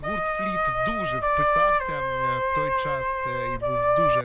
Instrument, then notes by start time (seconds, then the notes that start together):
flute
0.02 D#5
1.21 D5
1.79 C5
3.61 D5